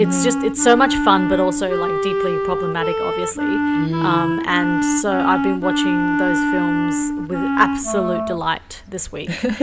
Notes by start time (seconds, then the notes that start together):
0.00 C#4
0.55 D4
1.67 G4
2.77 A4
3.35 D4
3.89 E4
4.48 D4
5.04 C#4
5.59 D4
7.29 C#4
7.82 A3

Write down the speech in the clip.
it's just it's so much fun but also like deeply problematic obviously Mm. um, and so i've been watching those films with absolute delight this week